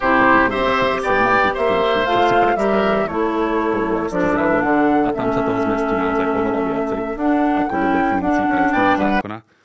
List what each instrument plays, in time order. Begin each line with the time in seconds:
0.00 bassoon C3, clarinet E4, oboe G4, flute C5
0.49 bassoon C4, clarinet G4, oboe C5, flute E5
1.02 bassoon B3, oboe D5, flute G5
1.53 bassoon A#3, oboe C5, flute E5
2.05 bassoon A3, clarinet F4, flute F5
2.56 bassoon G3, clarinet G4, oboe A#4, flute E5
3.07 bassoon A3, clarinet E4, oboe A4, flute C#5
4.11 bassoon F3, clarinet D4, flute D5
4.36 bassoon E3, flute E5
4.61 bassoon D3, flute F#5
5.13 bassoon A3, clarinet C#4, flute E5
7.15 bassoon D4, clarinet D4, flute F#5
7.69 bassoon C#4, clarinet E4, flute G5
8.20 bassoon D4, clarinet D4, flute F#5
8.48 bassoon C#4
8.72 bassoon B3, oboe D5, flute G5
8.96 bassoon G3, oboe B4, flute F#5